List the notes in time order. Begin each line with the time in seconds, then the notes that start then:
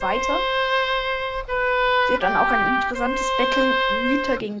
0.00 C5
1.48 B4
2.20 G4
2.94 C5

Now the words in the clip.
weiter wird dann auch ein interessantes Battle Nita gegen